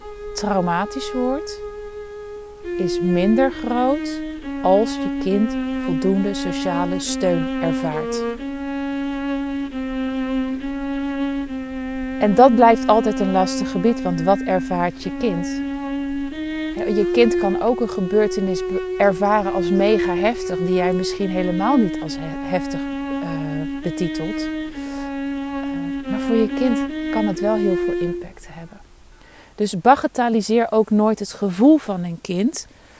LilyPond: \new Staff \with { instrumentName = "viola" } { \time 4/4 \tempo 4 = 68 gis'2. f'4 | dis'4 cis'4 c'4 cis'4 | c'4 ais8 cis'4. c'4 | cis'4 c'2.~ |
c'4 cis'4. dis'8 f'4 | fis'2 f'4 fis'4 | dis'4 cis'2 dis'4 | cis'4. c'8 cis'8 dis'8 f'4 | }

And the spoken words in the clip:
traumatisch wordt, is minder groot als je kind voldoende sociale steun ervaart. En dat blijft altijd een lastig gebied, want wat ervaart je kind? Je kind kan ook een gebeurtenis ervaren als mega heftig, die jij misschien helemaal niet als heftig uh, betitelt. Uh, maar voor je kind kan het wel heel veel impact hebben. Dus bagatelliseer ook nooit het gevoel van een kind.